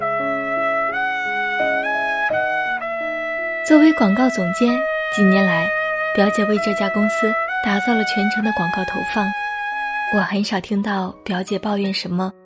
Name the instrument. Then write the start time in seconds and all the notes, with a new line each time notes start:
trumpet
0.00 E5
0.92 F#5
1.83 G#5
2.32 F#5
2.80 E5
4.67 D#5
6.55 E5
7.47 F#5
8.42 G#5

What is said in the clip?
作为广告总监，几年来，表姐为这家公司打造了全程的广告投放。我很少听到表姐抱怨什么